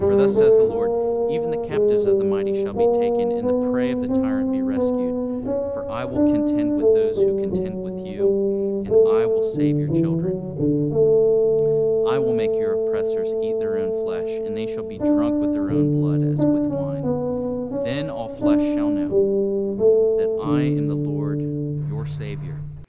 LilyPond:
\new Staff \with { instrumentName = "tuba" } { \time 4/4 \tempo 4 = 88 g8 a8 ais4. gis8 g4 | ais4 b4 c'4 b4 | cis'4 d'4 a8 g8 fis4 | g4 a4 d8 e8 fis8 d8 |
a1~ | a2 d'4 d4 | d'8 cis'8 b4 cis'4 d'4 | g4 a4 d2 | }